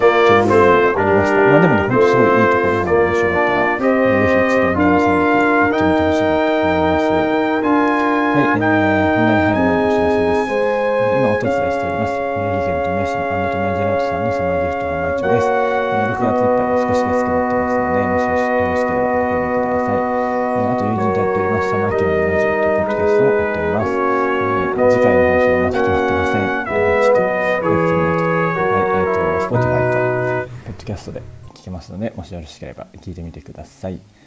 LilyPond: <<
  \new Staff \with { instrumentName = "trumpet" } { \time 4/4 \tempo 4 = 63 d''8 c''8 ais'4 c''4 d''4 | dis''4 f''4 g''2 | gis''4 g''4 gis''2 | f''1 |
fis''4 dis''2.~ | dis''2 cis''4 dis''4 | b'4 cis''4 dis''4 fis''4 | e''8 dis''8 cis''2 b'4 | }
  \new Staff \with { instrumentName = "horn" } { \time 4/4 f'4 g'4 f'2 | c''4 ais'2.~ | ais'2 gis'4 c''4 | cis''1~ |
cis''4 b'2.~ | b'2 ais'2 | gis'4 fis'2. | b'2 ais'4 fis'4 | }
  \new Staff \with { instrumentName = "trombone" } { \time 4/4 ais8 c'8 d'4 c'4 ais8 d'8 | g'4 f'4 dis'2 | f'4 dis'2 gis'4~ | gis'1 |
fis'1~ | fis'2. dis'4~ | dis'4 cis'4 b4 cis'4 | b4 gis'4 fis'8 e'8 dis'4 | }
  \new Staff \with { instrumentName = "tuba" } { \time 4/4 ais8 a8 g4 a4 ais4 | c'4 d'4 dis'2 | d'4 dis'4 c'4 gis4 | cis'1 |
ais4 b2.~ | b2 fis4 g4 | gis4 ais4 b4 ais4 | gis8 fis8 e4 fis4 b,4 | }
>>